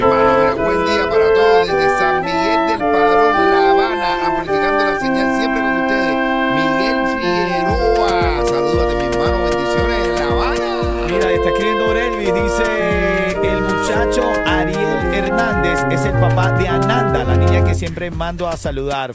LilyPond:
<<
  \new Staff \with { instrumentName = "flute" } { \time 4/4 \tempo 4 = 108 a'4 e''4. f''8 g''4 | a''4 f''4 g''4 a''4 | g''1~ | g''4 a''8 g''8 f''4 d''4~ |
d''1 | c''2 d''2 | dis''4 c''4 ais'4 gis'4~ | gis'4 ais'8 gis'8 g'4 f'4 | }
  \new Staff \with { instrumentName = "oboe" } { \time 4/4 e'4 b'4 c''4 d''4 | e''4 d''4. c''4. | d''4 c''2.~ | c''2. ais'4~ |
ais'1 | c''2 ais'4 gis'4 | ais'4. gis'4 g'4 f'8~ | f'4 g'8 f'8 e'4 c'4 | }
  \new Staff \with { instrumentName = "horn" } { \time 4/4 c'4 e'4 a'4 g'8 fis'8 | e'4 a'4 g'4 f'8 e'8 | d'4 e'2.~ | e'4 f'8 e'8 f'2~ |
f'1~ | f'1 | dis'2~ dis'8. cis'16 c'4 | cis'2 g8 gis16 ais16 gis4 | }
  \new Staff \with { instrumentName = "tuba" } { \time 4/4 a4 gis4 a4 b4 | cis'4 d'4 e'4 f'4 | g'4 c'2.~ | c'4 f4 a4 ais4~ |
ais1 | a2 ais4 f4 | g4 gis4 dis4 f4 | cis8 c8 ais,4 c4 f,4 | }
>>